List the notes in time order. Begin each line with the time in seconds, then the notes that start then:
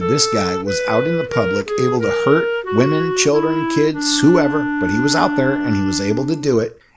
0.00 A4
0.65 B4
1.29 A#4
1.65 G#4
1.98 A#4
2.64 F#4
3.30 E4
3.91 D4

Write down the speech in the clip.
this guy was out in the public able to hurt women, children, kids, whoever, but he was out there and he was able to do it.